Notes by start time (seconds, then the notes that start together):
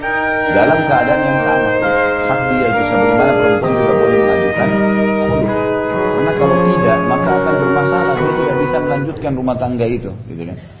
0.00 D#4 A#4 G5
0.44 D4
0.91 C4 C5
1.36 A#3
1.81 G#3 F5
2.72 A#3 D4 A#4
3.18 G#4
3.62 D#3 A#3 G4 D#5
4.54 G3 D#4 A#4
5.46 G#3 G#4 B4
5.92 F#3
6.35 F3 C#4 C#5
7.26 F#3 F#4 A#4
8.17 D#3 B3 B4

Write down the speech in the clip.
dalam keadaan yang sama. Hak dia itu sebagaimana perempuan juga boleh mengajukan khulu. Karena kalau tidak maka akan bermasalah. Dia tidak bisa melanjutkan rumah tangga itu, gitu kan?